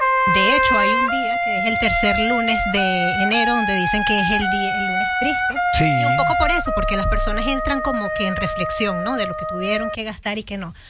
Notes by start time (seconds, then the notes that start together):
0.00 C5
1.08 F5
2.75 F#5
3.32 G#5
4.41 F#5
5.55 F5
6.65 D#5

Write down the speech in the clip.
De hecho, hay un día que es el tercer lunes de enero donde dicen que es el día, el lunes triste. Sí. Y un poco por eso, porque las personas entran como que en reflexión, ¿no? De lo que tuvieron que gastar y que no.